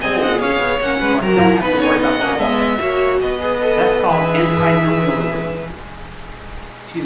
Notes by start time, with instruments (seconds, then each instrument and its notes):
0.00 cello C4, viola G#4, violin D#5 G#5
0.22 violin F#5
0.39 cello C#4, violin C#5 F5
0.59 cello B3
0.79 cello A#3, viola C#4, violin F#5
1.00 cello G#3, violin B4
1.20 cello F#3, viola F#4, violin A#4 A#5
1.41 viola E4
1.59 cello B3, viola D#4, violin B4 B5
1.78 violin C#5 G#5
1.98 violin D#5 F#5
2.19 cello A#3, viola C#4
2.38 cello G#3, viola B3, violin E5
2.79 cello A#3, viola F#4, violin C#5
3.21 cello B3, violin B4 D#5
3.40 viola G#4
3.60 viola A4
4.09 cello E3, viola G#4, violin E5